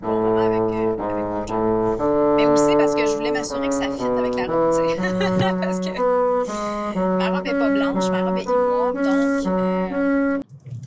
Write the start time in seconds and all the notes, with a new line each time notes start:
0.02 A2
0.97 G#2
1.48 A2
1.98 D3
3.48 C#3
3.97 B2
4.46 E3
4.96 F#3
5.95 B3
6.47 G#3
6.94 F#3
7.44 C#4
7.93 F#3
8.45 B3
8.93 C#4
9.44 F#3
9.89 C#4